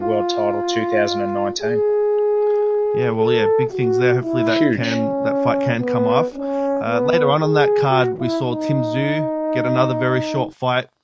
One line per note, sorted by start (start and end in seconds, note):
0.00 1.58 F4
1.59 3.17 G#4
3.17 3.69 A4
3.69 4.21 F#4
4.21 4.73 E4
4.75 5.78 C#4
5.78 6.30 B3
6.32 6.84 C#4
6.84 7.37 B3
7.39 7.89 G#4
7.89 8.15 F#4
8.19 8.42 E4
8.42 10.53 D#4